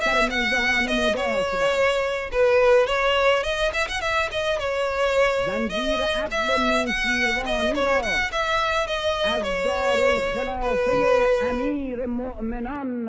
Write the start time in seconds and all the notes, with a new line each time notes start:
0.00 E5
0.30 F#5
0.87 D#5
1.16 C#5
2.31 B4
2.86 C#5
3.43 D#5
3.73 E5
3.88 F#5
4.01 E5
4.31 D#5
4.58 C#5
5.69 D#5
6.31 E5
6.86 F#5
7.45 D#5
7.75 C#5
8.02 F#5
8.31 E5
8.86 D#5
9.43 C#5
10.61 B4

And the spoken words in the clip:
سر نیزه ها نمودار شده. زنجیر عدل نوشیروانی را از دارالخلافه امیر مؤمنان